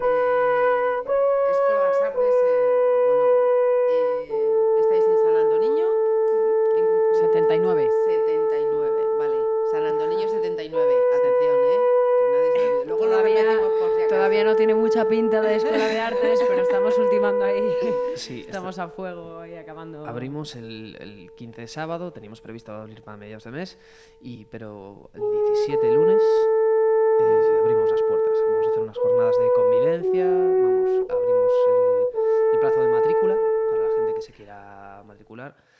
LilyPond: \new Staff \with { instrumentName = "horn" } { \time 4/4 \tempo 4 = 56 b'4 cis''4 b'2 | a'1~ | a'2 b'2 | a'2. b'4~ |
b'4 a'2.~ | a'2.~ a'8 gis'8 | a'2. b'4 | fis'4 b'4 a'2 | }